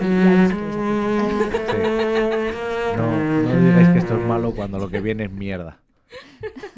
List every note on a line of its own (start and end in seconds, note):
0.00 0.50 F#3
0.51 1.51 G#3
1.52 2.52 A3
2.52 2.98 A#3
2.98 3.48 D#3
3.51 4.01 F3
4.01 4.51 A#2